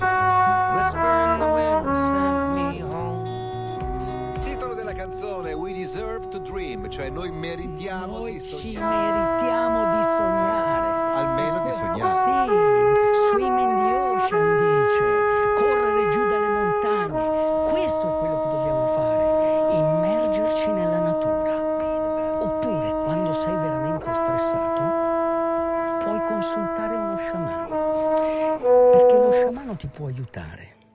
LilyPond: \new Staff \with { instrumentName = "trombone" } { \time 4/4 \tempo 4 = 65 fis'4 e'8 dis'8 cis'4 fis'4~ | fis'1~ | fis'4. e'2~ e'8~ | e'4 fis'8 gis'4 fis'4 gis'8~ |
gis'2~ gis'8 dis'4.~ | dis'1~ | dis'2 e'2~ | e'2 dis'4 b4 | }